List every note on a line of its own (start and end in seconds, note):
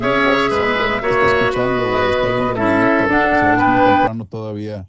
0.00 0.51 C#4
0.00 1.00 G#4
0.00 0.50 C#5
0.00 1.53 E5
0.50 1.01 G#3
0.50 1.01 B4
1.01 1.52 A#3
1.01 2.55 F#4
1.01 1.52 C#5
1.52 2.57 B3
1.52 2.54 B4
1.52 2.55 D#5
2.55 3.08 C#4
2.55 3.07 E4
2.55 3.58 A4
2.55 3.06 E5
3.08 3.57 D4
3.08 4.07 D4
3.08 3.59 F#5
3.57 4.07 B3
3.57 4.07 B4
3.57 4.07 G5